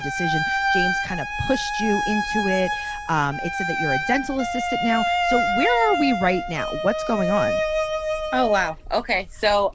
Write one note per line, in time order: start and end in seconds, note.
0.00 1.08 G5
1.08 3.26 G#5
3.30 4.38 G5
4.38 6.55 F5
6.55 8.73 D#5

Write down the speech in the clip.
Decision, James kind of pushed you into it. Um, it said that you're a dental assistant now. So, where are we right now? What's going on? Oh wow. Okay. So